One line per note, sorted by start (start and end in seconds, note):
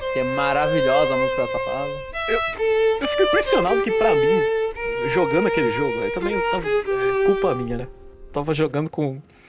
0.00 2.12 C5
2.12 2.55 E5
2.58 3.00 A4
3.02 3.44 D5
3.45 3.66 C5
3.67 3.86 G4
3.86 4.72 A4
4.75 6.21 A#4
6.21 6.29 F4
6.29 6.61 A#4
6.63 6.85 G#4
6.85 7.70 G4